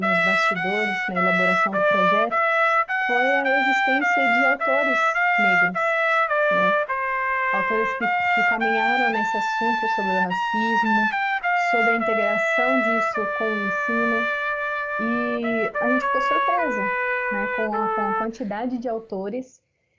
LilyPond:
\new Staff \with { instrumentName = "trumpet" } { \time 4/4 \tempo 4 = 105 e''4 fis''4 e''4 d''4 | e''4 fis''4 g''4 f''4 | e''4 f''4 e''4 d''4 | c''2 f''4 g''4 |
a''2 ais''4 a''8 g''8 | f''4 e''2 d''4~ | d''2. e''8 d''8 | cis''4 b'2 a'4 | }